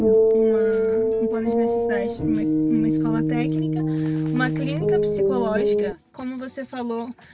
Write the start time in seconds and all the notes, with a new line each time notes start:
0.00 A3
1.44 A#3
2.19 D#3
4.80 G#3
5.16 G3
5.53 G#3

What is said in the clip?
uma, um plano de necessidades para uma, uma escola técnica, uma clínica psicológica, como você falou,